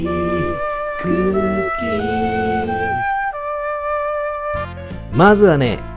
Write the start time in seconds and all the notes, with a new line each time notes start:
0.04 D5
1.32 E5
1.98 F#5
2.66 G5
3.32 D5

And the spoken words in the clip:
まずはね